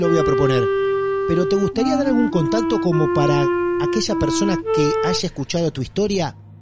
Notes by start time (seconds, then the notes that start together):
0.00 G4
1.73 C4
2.01 D4
2.30 E4
2.88 F4
4.05 E4
4.62 A4